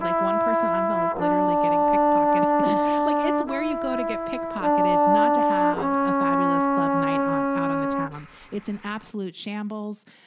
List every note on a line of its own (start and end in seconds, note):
0.00 1.15 E4
1.19 3.46 D4
3.46 4.61 E4
4.61 5.76 D4
5.81 8.11 C#4